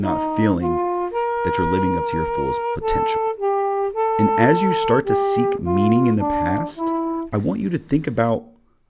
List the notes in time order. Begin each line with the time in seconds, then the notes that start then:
0.00 D#4
0.57 F4
1.11 A#4
2.79 A4
3.36 G4
3.93 A4
5.03 G4
5.61 F4
6.15 D4
6.74 E4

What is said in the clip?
not feeling that you're living up to your fullest potential. And as you start to seek meaning in the past, I want you to think about